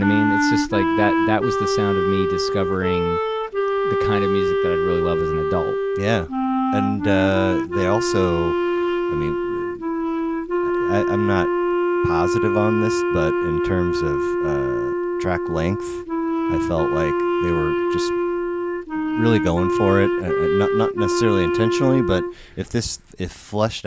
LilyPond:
\new Staff \with { instrumentName = "clarinet" } { \time 4/4 \tempo 4 = 86 d'4 e'4 g'2 | a'4 g'2.~ | g'4 c'4 d'8 e'8 f'4~ | f'2 e'4 f'4~ |
f'1~ | f'2. e'4 | f'2. dis'4 | f'4 g'4 f'2 | }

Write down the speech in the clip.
I mean? It's just like that that was the sound of me discovering the kind of music that I'd really love as an adult. Yeah, and uh, they also, I mean, I, I, I'm not positive on this, but in terms of uh, track length, I felt like they were just really going for it. Uh, uh, not not necessarily intentionally, but if this if fleshed